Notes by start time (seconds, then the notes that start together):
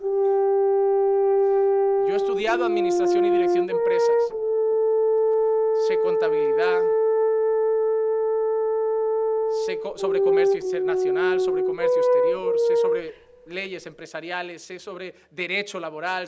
0.00 G4
2.47 F4
3.68 A#4
4.30 A4
9.98 G4
10.59 F#4
11.78 B4
12.42 A#4